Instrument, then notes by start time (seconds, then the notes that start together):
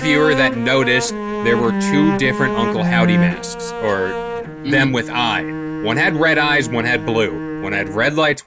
cello
0.00 C4
0.53 A#3
1.08 G#3
1.65 G3
2.21 G#3
2.76 F3
3.33 A#3
4.45 D#3